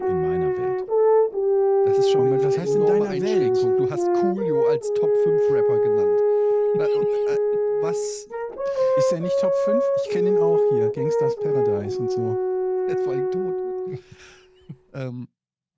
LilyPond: \new Staff \with { instrumentName = "horn" } { \time 4/4 \tempo 4 = 137 fis'2 a'4 g'4~ | g'2 gis'4 fis'4~ | fis'4 f'4 ais'4 gis'4~ | gis'1~ |
gis'2. ais'8 cis''8 | c''4 cis''2 gis'4~ | gis'4 ais'4 gis'4 fis'4~ | fis'1 | }